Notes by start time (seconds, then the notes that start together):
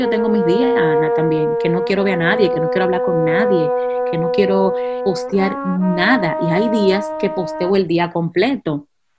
0.00 A#3
1.94 B3
5.33 C#4
5.79 D#4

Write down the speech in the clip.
yo tengo mis días, Ana, también, que no quiero ver a nadie, que no quiero hablar con nadie, que no quiero postear nada. Y hay días que posteo el día completo.